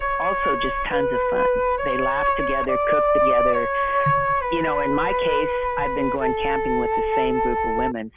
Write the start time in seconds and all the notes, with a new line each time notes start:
0.00 C#5
0.90 B4
1.77 C#5
2.67 D5
3.53 C#5
4.41 B4
6.19 A4